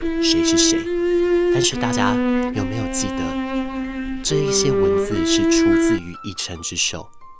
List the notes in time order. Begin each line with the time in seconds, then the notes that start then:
0.02 E4
0.84 F4
1.73 B3
2.54 C4
4.29 G3
5.14 E4